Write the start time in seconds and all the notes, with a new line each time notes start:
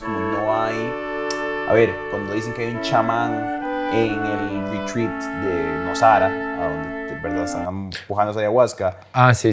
0.00 A3 E4 A4 C#5
0.43 D3 F#4 D5
2.70 C#4 E4 E5
3.15 D4 F#5
3.60 B3 B4 G5
4.05 A3 F#4 F#5
4.47 G3 E5
4.53 B4
4.96 A3 C#4 A4
7.22 D4 F5
7.45 C4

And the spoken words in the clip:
como no hay... A ver, cuando dicen que hay un chamán en el retreat de Nosara, a donde de verdad están empujando esa ayahuasca, Ah, sí,